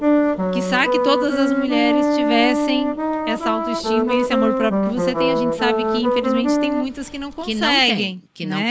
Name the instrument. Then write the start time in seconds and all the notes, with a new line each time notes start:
bassoon
0.00 D4
0.37 F#3
0.83 B3
1.26 C#4
1.68 D4
2.96 D#4
3.39 E4
3.83 A3
4.06 B3
4.29 C4
4.70 G3
4.96 F3
5.12 E3
5.58 A3
6.02 B3
6.22 C4
6.42 D4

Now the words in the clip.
e que todas as mulheres tivessem essa autoestima e esse amor próprio que você tem. A gente sabe que, infelizmente, tem muitas que não Que conseguem. não tem, que não né?